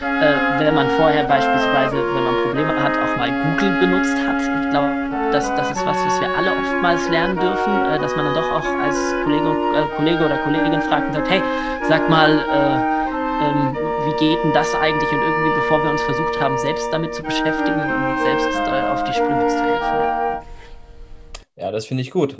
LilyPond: <<
  \new Staff \with { instrumentName = "flute" } { \time 4/4 \tempo 4 = 94 f''4 fis''4 f''8 dis''8 cis''4 | dis''4 f''2. | fis''4 a''8. gis''4.~ gis''16 fis''8~ | fis''8 gis''2 ais''4 g''8~ |
g''4. gis''2 g''8~ | g''8 a''4 ais''2~ ais''8~ | ais''2. g''4~ | g''4 f''2 g''4 | }
  \new Staff \with { instrumentName = "oboe" } { \time 4/4 gis'4 ais'4 c''4 ais'4 | gis'1 | a'8 b'8 cis''2 b'8 ais'8~ | ais'8 dis''4 cis''8 b'8 ais'4.~ |
ais'4. c''4 ais'4.~ | ais'8 c''4 d''2~ d''8~ | d''2. ais'4 | c''2 ais'2 | }
  \new Staff \with { instrumentName = "clarinet" } { \time 4/4 cis'2 c'4 f'4 | dis'4 cis'2.~ | cis'4 fis'4. f'4 fis'8~ | fis'4. f'2 dis'8~ |
dis'2~ dis'8 f'4 dis'8~ | dis'4. f'2~ f'8~ | f'2. dis'4~ | dis'2 d'4 ais4 | }
  \new Staff \with { instrumentName = "bassoon" } { \time 4/4 cis'8 c'8 ais4 a4 ais4 | c'4 cis'2. | a8 gis8 fis4 cis'4. dis'8 | cis'8 b4 cis'4 d'4 dis'8~ |
dis'8 d'8 cis'8 c'4 d'4 dis'8~ | dis'8 c'4 ais2~ ais8~ | ais2. dis'8 d'8 | c'8 ais8 gis4 ais4 dis4 | }
>>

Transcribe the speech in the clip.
äh, wenn man vorher beispielsweise, wenn man Probleme hat, auch mal Google benutzt hat. Ich glaube, das, das ist was, was wir alle oftmals lernen dürfen, äh, dass man dann doch auch als Kollege, äh, Kollege oder Kollegin fragt und sagt, hey, sag mal, äh, ähm, wie geht denn das eigentlich? Und irgendwie, bevor wir uns versucht haben, selbst damit zu beschäftigen und uns selbst äh, auf die Sprünge zu helfen, ja. Ja, ja das finde ich gut.